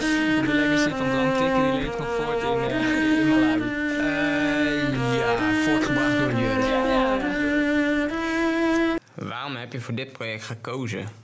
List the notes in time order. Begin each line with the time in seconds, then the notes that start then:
0.00 D#4
0.46 D4
0.90 C4
1.83 A#3
2.70 D#4
3.59 D4
4.95 A#3
5.38 D#4
5.85 D4
6.31 C4
7.20 D4
8.09 E4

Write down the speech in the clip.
de legacy van Bram Krikke die leeft nog voort in, eh, in Malawi. Eh, ja, voortgebracht door Jurre. ja. ja. Waarom heb je voor dit project gekozen?